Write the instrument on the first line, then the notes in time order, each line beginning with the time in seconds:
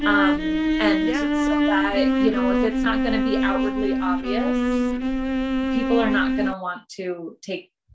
viola
0.00 D4
0.38 D#4
1.14 D4
1.93 C4
2.32 B3
2.70 C4
4.23 B3
5.00 C4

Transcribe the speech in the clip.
um and yeah. so that you know if it's not going to be outwardly obvious people are not going to want to take